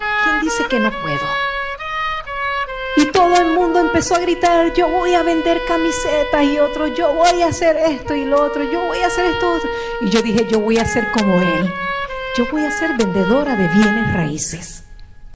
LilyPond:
\new Staff \with { instrumentName = "oboe" } { \time 4/4 \tempo 4 = 134 gis'4 ais'8 c''8 cis''2 | dis''4 cis''4 c''4 cis''4 | ais'4 b'2.~ | b'1~ |
b'2 ais'2~ | ais'1 | gis'4 c''4 cis''4 c''4 | gis'4 ais'4 gis'2 | }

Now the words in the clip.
¿Quién dice que no puedo? Y todo el mundo empezó a gritar, yo voy a vender camisetas y otro, yo voy a hacer esto y lo otro, yo voy a hacer esto otro. Y yo dije, yo voy a ser como él. Yo voy a ser vendedora de bienes raíces.